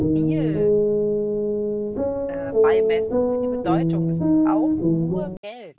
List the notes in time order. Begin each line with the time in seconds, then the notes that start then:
0.00 D#3
0.54 G#3
1.96 C#4
2.52 A3
3.11 B3
3.64 E3
4.19 D#4
4.81 E3
5.09 F#3